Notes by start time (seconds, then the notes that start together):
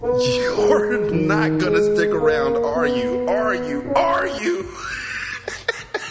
0.02 B3
0.55 G#3
1.10 D#3
1.63 G#3
2.19 A#3
2.74 B3
3.87 C#4